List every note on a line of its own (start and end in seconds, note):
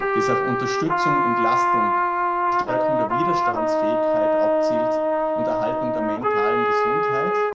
0.00 0.86 G4
0.89 2.66 F4
2.66 3.10 D#4
3.10 3.54 F4
3.54 6.21 D#4
6.23 7.53 G#4